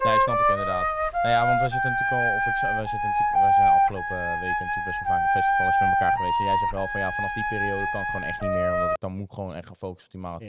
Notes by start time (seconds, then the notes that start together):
0.00 C5
0.27 D5
0.55 D#5
1.12 F5
1.70 G5
2.84 G#5
3.33 G5
3.94 G#5
5.04 G5
6.16 A#5
6.75 G#5
8.40 D#5